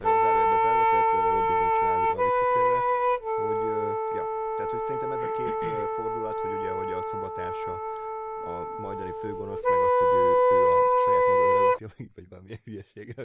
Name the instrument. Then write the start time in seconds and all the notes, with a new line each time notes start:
saxophone
0.03 A4
2.15 B4
3.19 A4
9.62 B4